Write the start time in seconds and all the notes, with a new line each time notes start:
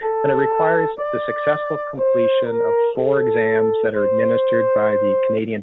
0.00 A4
0.97 D5
1.97 C5
2.45 A#4
2.95 A4
3.93 C5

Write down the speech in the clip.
And it requires the successful completion of four exams that are administered by the Canadian